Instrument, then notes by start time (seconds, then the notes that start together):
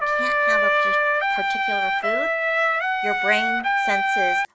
trumpet
0.00 D5
1.21 G5
2.02 E5
2.80 F#5
3.63 G5